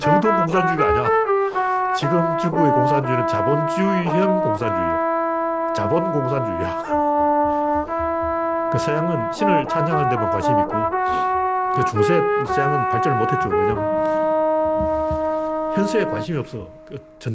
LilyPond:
\new Staff \with { instrumentName = "trombone" } { \time 4/4 \tempo 4 = 118 d'8 e'8 fis'8 gis'8 a'8 g'8 fis'4 | e'4 d'4 e'2 | dis'4 e'2.~ | e'4. d'2 e'8~ |
e'2~ e'8 d'8 e'8 fis'8 | e'8 d'8 e'8 fis'2 gis'8~ | gis'8 fis'2 gis'8 dis'4~ | dis'1 | }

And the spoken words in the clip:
정통 공산주의가 아니야. 지금 중국의 공산주의는 자본주의형 공산주의야. 자본 공산주의야. 그 서양은 신을 찬양하는 데만 관심이 있고, 그 중세 서양은 발전을 못했죠. 왜냐하면 현세에 관심이 없어. 그전